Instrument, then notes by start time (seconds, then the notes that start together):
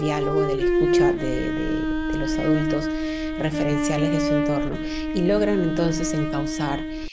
viola
0.00 G4
0.59 F4
1.17 D#4
3.52 D4
4.72 D#4